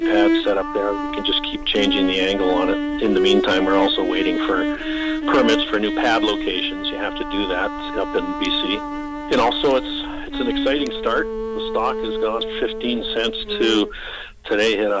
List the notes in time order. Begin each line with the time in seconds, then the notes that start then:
0.01 E4
0.42 D4
1.73 C#4
2.18 D4
3.02 F#4
3.49 D4
3.92 D#4
4.54 D4
4.79 D#4
5.22 D4
5.65 D#4
6.54 D4
10.30 C#4
10.77 A3
13.45 G#3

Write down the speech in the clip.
pads set up there. We can just keep changing the angle on it. In the meantime, we're also waiting for permits for new pad locations. You have to do that up in BC. And also, it's it's an exciting start. The stock has gone 15 cents to today hit a